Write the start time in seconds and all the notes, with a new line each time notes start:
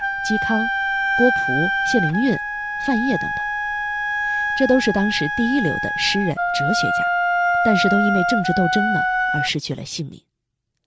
0.00 G5
2.11 G#5
6.35 F5
8.42 F#5